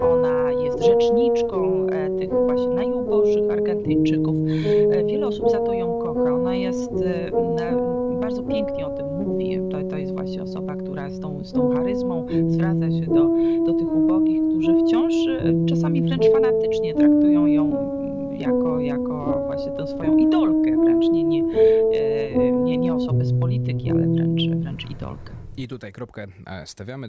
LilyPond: \new Staff \with { instrumentName = "tuba" } { \time 4/4 \tempo 4 = 78 b4 ais4 fis4 b4 | gis4 dis4 gis4 ais4 | b4 fis8 ais8 b4 cis'4 | fis2. b4 |
e4 e'4 dis'4 e'4 | e4 a4 d'4 cis'4 | b4 cis'4 dis'4 e'4 | a4 b4 b,4 e4 | }